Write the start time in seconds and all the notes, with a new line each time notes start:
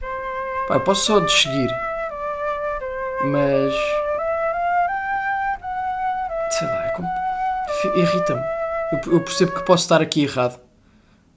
0.01 C5
1.05 D5
1.43 E5
2.10 D5
2.80 C5
3.51 D5
4.18 E5
4.53 F5
4.87 G5
5.61 F#5
6.28 E5
7.00 F#5
7.67 D5
8.34 E5
9.08 C#5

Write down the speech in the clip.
Pá, eu posso só desseguir mas. Sei lá, é irrita-me. Eu, eu percebo que posso estar aqui errado.